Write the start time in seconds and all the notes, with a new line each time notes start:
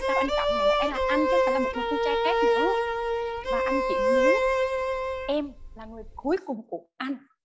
0.00 C5
0.28 D5
0.94 C5
1.73 A#4
3.43 C5